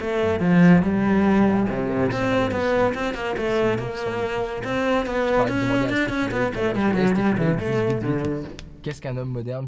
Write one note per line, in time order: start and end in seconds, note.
0.00 0.40 A3
0.40 0.82 F3
0.82 1.66 G3
1.68 2.11 C3
2.11 2.51 C4
2.51 2.93 B3
2.94 3.14 C4
3.14 3.35 A#3
3.37 3.78 A3
3.78 4.62 A#3
4.63 5.06 C4
5.06 5.48 B3
5.48 5.89 C#4
5.89 6.09 D4
6.09 6.30 C#4
6.31 6.52 B3
6.54 6.75 A3
6.75 6.94 G3
6.94 7.15 F#3
7.15 7.37 G3
7.37 7.58 E3
7.59 8.01 A3
8.01 8.43 D3